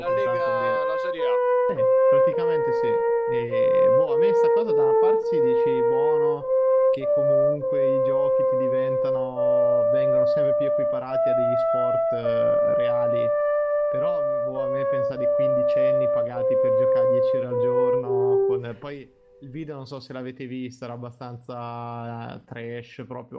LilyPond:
\new Staff \with { instrumentName = "horn" } { \time 4/4 \tempo 4 = 103 c''2 b'4 c''4 | ais'2 c''4 ais'4 | a'4 ais'2 c''4 | d''4 c''2. |
d''2. e''4~ | e''4 d''2.~ | d''4 cis''4 d''2 | c''2 b'4 g'4 | }